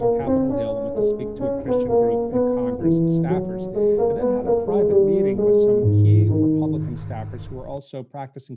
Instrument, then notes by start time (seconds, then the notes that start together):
tuba
0.00 A#3
0.26 C4
0.49 C#4
0.95 G#3
1.39 C#4
1.67 B3
1.88 A#3
2.32 B3
2.81 E3
3.28 F#3
3.74 G#3
3.98 A#3
4.19 B3
4.45 A#3
4.66 G#3
4.90 G3
5.37 G#3
5.82 G#2
6.30 D#3